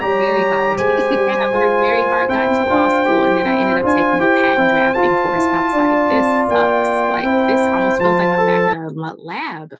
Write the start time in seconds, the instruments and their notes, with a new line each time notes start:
0.00 tuba G3, trombone G4, horn C#5, trumpet A#5
0.76 tuba G#3, horn C5, trumpet G#5
1.15 tuba G3
1.51 tuba G#3, trombone F4
1.89 tuba A#3
2.28 tuba C4, trombone E4, trumpet G5
2.69 tuba D4, trombone F4
3.05 tuba E4, trombone G4
3.42 tuba C4, trombone E4
3.81 tuba D4, trombone F4, trumpet G#5
4.18 tuba E4, trombone G4, trumpet G5
4.56 tuba C4, trombone E4
4.94 tuba F4, trombone F4, trumpet A5
5.35 tuba E4
5.72 tuba D4, horn D5
6.09 tuba C4
6.48 tuba A#3, trumpet G5
7.21 tuba C4, trombone E4, horn C5
7.98 tuba F3, trombone F4, trumpet A5
8.37 trombone A4